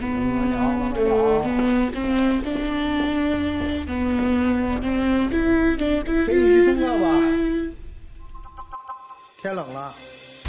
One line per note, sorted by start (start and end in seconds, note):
0.00 0.95 B3
0.95 1.43 A3
1.43 1.91 B3
1.94 2.42 C4
2.44 3.87 D4
3.87 4.82 B3
4.82 5.30 C4
5.31 5.78 E4
5.78 6.02 D4
6.07 6.29 E4
6.29 6.76 F4
6.76 7.73 E4